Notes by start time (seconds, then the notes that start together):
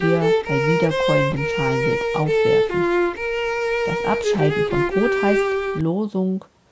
0.00 G4
0.21 A4
0.45 A#4
0.89 C5
1.36 A#4
2.26 A4
2.69 F4
3.16 A#4
4.23 G#4
4.38 G4
4.48 G#4
4.70 F4
4.90 G4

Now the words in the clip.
wir bei wiederkäuendem Schalenwild aufwerfen. Das Abscheiden von Kot heißt Losung